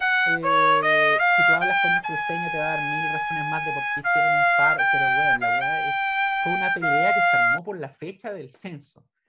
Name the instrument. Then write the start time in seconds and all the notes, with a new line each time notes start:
trumpet
0.00 F#5
0.42 C#5
0.81 D#5
1.19 F5
1.60 G5
2.03 G#5
4.03 F5
4.77 G5
5.40 F5
5.61 G5
6.81 F5